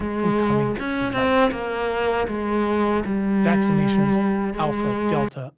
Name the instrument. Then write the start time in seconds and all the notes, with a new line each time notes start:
cello
0.00 G#3
0.79 C#4
1.13 C4
1.51 A#3
2.28 G#3
3.05 G3
4.53 G#3